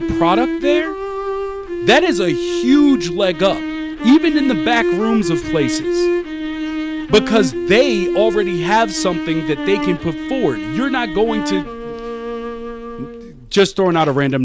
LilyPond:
\new Staff \with { instrumentName = "viola" } { \time 4/4 \tempo 4 = 144 e'4. f'8 g'2 | f'1 | dis'4. d'8 dis'4. f'8 | g'8 f'8 dis'4 f'4 dis'4~ |
dis'4 c'4 f'2~ | f'4 dis'2 d'4 | dis'2. d'4 | ais1 | }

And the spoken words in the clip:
product there, that is a huge leg up, even in the back rooms of places. Because they already have something that they can put forward. You're not going to just throwing out a random